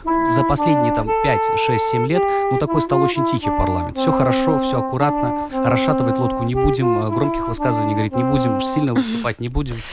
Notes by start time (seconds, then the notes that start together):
0.04 E4
0.55 D4
1.05 A4
2.10 G4
2.63 E4
2.87 F4
3.12 E4
3.39 D4
3.92 C4
4.97 D4
5.48 C4
6.51 G4
6.77 F4
7.05 E4
7.55 D4
8.08 C4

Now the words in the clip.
за последние там 5, 6, 7 лет, ну, такой стал очень тихий парламент. Все хорошо, хорошо, все аккуратно, расшатывать лодку не будем, э, громких высказываний говорить не будем, сильно выступать не будем.